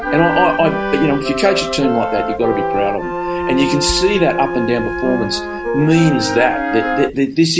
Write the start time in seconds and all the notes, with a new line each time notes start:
0.00 B3 D4 G4 G5
0.58 G3 G4 B4
1.21 C4 C5 E5
1.78 A3 A4 F5
2.37 E3 G4 G5
2.96 F3 F4 A5
4.14 G#5
5.03 G3
5.30 G#3
5.63 A#3
5.90 C4 D#4 G5
6.20 A#4
6.49 C#4 G#4 F5
6.80 C4